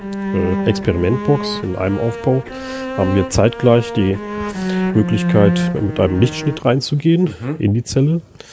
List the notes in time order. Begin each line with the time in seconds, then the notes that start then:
0.00 G3
0.85 G#3
1.64 A#3
2.48 C4
3.31 A#3
4.15 G#3
4.54 F#3
4.94 F3
5.77 D#3